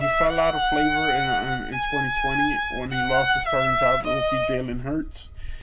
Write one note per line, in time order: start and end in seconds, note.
0.00 0.29 E5
0.29 1.71 F#5
1.71 2.87 G#5
2.91 3.45 F#5
3.45 4.03 E5
4.04 4.61 D#5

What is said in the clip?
He fell out of flavor in, in, in 2020 when he lost his starting job to rookie Jalen Hurts.